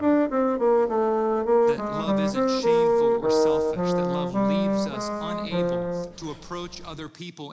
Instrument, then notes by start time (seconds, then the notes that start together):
bassoon
0.00 D4
0.30 C4
0.58 A#3
0.88 A3
1.45 A#3
1.77 G#3
2.05 G3
2.33 C4
2.61 A#3
3.21 D#3
3.75 F3
4.32 G3
4.90 G#3
5.50 F3